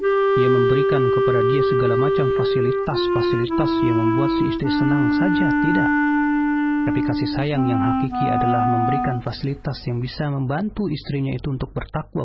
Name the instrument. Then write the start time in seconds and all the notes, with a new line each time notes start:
clarinet
0.00 G4
2.90 F4
3.47 E4
4.60 D4
7.52 C4
8.08 B3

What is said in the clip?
dia memberikan kepada dia segala macam fasilitas-fasilitas yang membuat si istri senang saja, tidak. Tapi kasih sayang yang hakiki adalah memberikan fasilitas yang bisa membantu istrinya itu untuk bertakwa